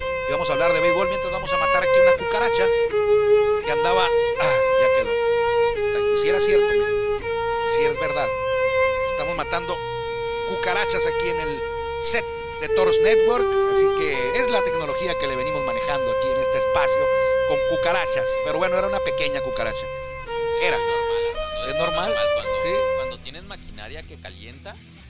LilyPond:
\new Staff \with { instrumentName = "violin" } { \time 4/4 \tempo 4 = 83 c''2 cis''8 c''8 ais'4 | gis'4 ais'4 c''4 ais'4 | gis'2 ais'4 c''4~ | c''4 ais'2.~ |
ais'4. a'4 g'4 b'8~ | b'8 c''2.~ c''8~ | c''1 | ais'4. dis''4 d''8 c''4 | }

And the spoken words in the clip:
Y vamos a hablar de béisbol mientras vamos a matar aquí una cucaracha que andaba. Ah, ya quedó. Está, y si era cierto, mira. Si es verdad. Estamos matando cucarachas aquí en el set de Toros Network. Así que es la tecnología que le venimos manejando aquí en este espacio con cucarachas. Pero bueno, era una pequeña cucaracha. Era. Es muy normal, Armando. ¿Es muy normal? cuando, ¿Sí? cuando tienes maquinaria que calienta,